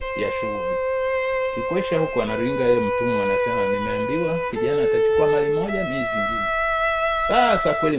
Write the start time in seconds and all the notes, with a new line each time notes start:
0.01 C5
2.26 B4
4.54 A4
5.68 E5